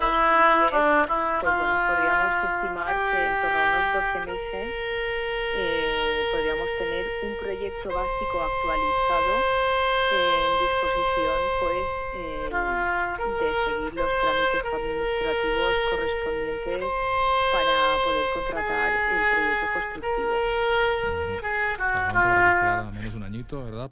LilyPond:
\new Staff \with { instrumentName = "oboe" } { \time 4/4 \tempo 4 = 84 e'4 d'8 e'8 f'2 | g'2 ais'2~ | ais'2. c''4~ | c''1~ |
c''4. f'4 ais'4 c''8~ | c''8 ais'2. c''8~ | c''2 gis'2 | ais'2 gis'8 fis'8 f'4 | }